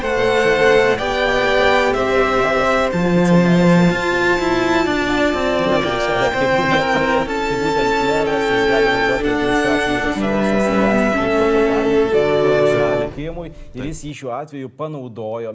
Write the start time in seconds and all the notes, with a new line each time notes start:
0.00 A3 A4 C5 F#5
0.97 B3 G4 D5 G5
1.93 C4 C5 E5
2.92 F3 F4 A5
3.90 F4
4.39 E4
4.85 D4 D5
5.33 C4
5.83 A#3 G5
6.30 C4 E4 C5
6.79 A#4
7.25 C#4 A4 A5
8.26 G5
9.18 D4 F#5
10.15 G3 B4
10.21 E5
10.65 C#4
10.91 B3
11.11 A3 C#4 A4
12.11 D3 F#4 D5